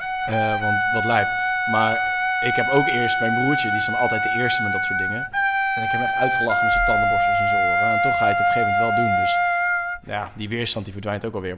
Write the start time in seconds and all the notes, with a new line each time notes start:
0.00 F#5
0.31 G5
0.60 F#5
5.32 G5
6.49 F5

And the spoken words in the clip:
Eh, want wat lijp. Maar ik heb ook eerst mijn broertje, die is dan altijd de eerste met dat soort dingen. En ik heb hem echt uitgelachen met zijn tandenborstels in zijn oren. En toch ga je het op een gegeven moment wel doen. Dus ja, die weerstand die verdwijnt ook alweer.